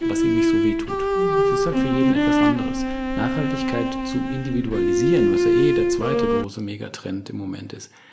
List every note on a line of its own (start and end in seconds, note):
0.01 0.87 E4
0.87 1.72 G4
1.72 2.15 C4
2.15 2.55 D4
2.55 4.69 C4
4.73 6.01 F4
6.01 6.44 A#3